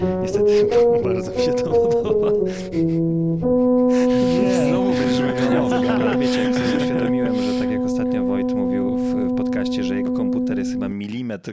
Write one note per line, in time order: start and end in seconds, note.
0.00 0.32 F#3
0.32 0.66 G#3
0.70 1.01 A#3
1.01 1.35 F#3
1.35 1.69 B3
1.70 2.04 A#3
2.07 2.39 G#3
2.39 2.72 F#3
2.72 3.41 E3
3.42 10.92 B3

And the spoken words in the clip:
niestety bardzo mi się to podoba. Nie. Znowu będziesz wymieniał Ale wiecie, jak sobie uświadomiłem, że tak jak ostatnio Wojt mówił w, w podcaście, że jego komputer jest chyba milimetr